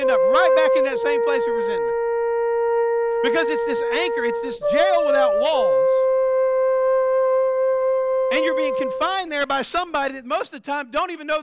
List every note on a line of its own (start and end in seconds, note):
0.00 0.91 C5
0.91 4.60 A#4
4.61 5.52 D5
5.52 9.21 C5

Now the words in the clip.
end up? Right back in that same place of resentment. Because it's this anchor, it's this jail without walls. And you're being confined there by somebody that most of the time don't even know